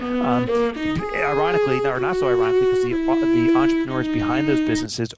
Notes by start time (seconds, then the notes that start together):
0.00 B3
0.47 A#3
0.75 D#4
0.98 G#4
1.96 F#4
2.90 E4
3.89 D#4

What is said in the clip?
Um, ironically, or not so ironically, because the uh, the entrepreneurs behind those businesses